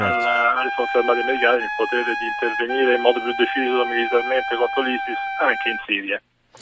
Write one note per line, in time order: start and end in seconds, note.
0.00 0.53 F5
0.55 1.58 G5
1.58 2.65 G#5
2.67 5.85 G5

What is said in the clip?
alla, alle forze armate americane il potere di intervenire in modo più deciso militarmente contro l'ISIS anche in Siria.